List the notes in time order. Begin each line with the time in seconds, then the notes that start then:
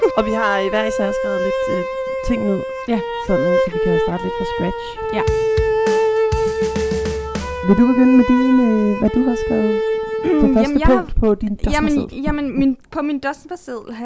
0.00 C5
2.88 A#4
3.28 C5
3.71 A4
4.12 A#4
4.95 A4
7.39 B4
9.06 A4